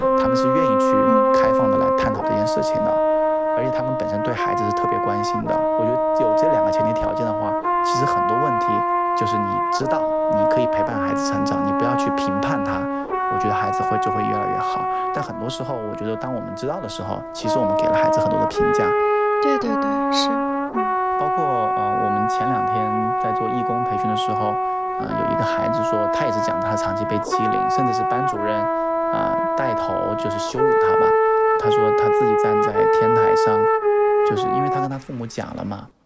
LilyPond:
\new Staff \with { instrumentName = "trombone" } { \time 4/4 \tempo 4 = 55 c'2 dis'2 | f'4 dis'2 f'4~ | f'4 dis'4 cis'2 | fis'2 e'2 |
dis'4 gis'4 cis'4 fis'4~ | fis'2. e'4~ | e'4 fis'4 e'2 | a'4 gis'4 a'4 gis'8 fis'8 | }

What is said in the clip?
他们是愿意去嗯。开放的来探讨这件事情的。而且他们本身对孩子是特别关心的，我觉得有这两个前提条件的话，其实很多问题就是你知道，你可以陪伴孩子成长，你不要去评判他，我觉得孩子会就会越来越好。但很多时候，我觉得当我们知道的时候，其实我们给了孩子很多的评价，对对对，是，嗯包括呃，我们前两天在做义工培训的时候，呃，有一个孩子说，他也是讲他长期被欺凌，甚至是班主任啊、带头就是羞辱他吧。他说他自己站在天台上，就是因为他跟他父母讲了嘛，